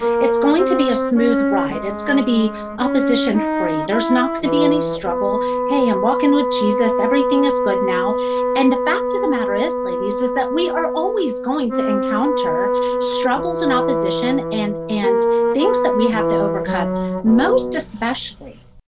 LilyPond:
\new Staff \with { instrumentName = "bassoon" } { \time 4/4 \tempo 4 = 108 ais4 c'4 cis'4 gis4~ | gis4 cis'4 dis'4 e'4 | e4 b2.~ | b1~ |
b1~ | b4 c'4 b2 | e2. ais4 | b4 e4 fis4 b,4 | }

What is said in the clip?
it's going to be a smooth ride. It's going to be opposition free. There's not going to be any struggle. Hey, I'm walking with Jesus. Everything is good now. And the fact of the matter is, ladies, is that we are always going to encounter struggles and opposition and, and things that we have to overcome. Most especially,